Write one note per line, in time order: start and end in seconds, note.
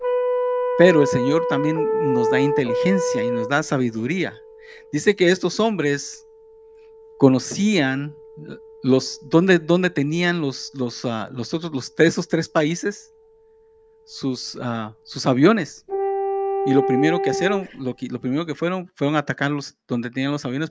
0.00 1.76 B4
1.76 2.64 A4
2.65 3.53 B4
3.54 15.88 A4
15.88 17.65 G4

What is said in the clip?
Pero el Señor también nos da inteligencia y nos da sabiduría. Dice que estos hombres conocían los dónde, tenían los, los, uh, los otros, esos tres países sus, uh, sus aviones. Y lo primero que hicieron, lo, primero que fueron, fueron atacarlos donde tenían los aviones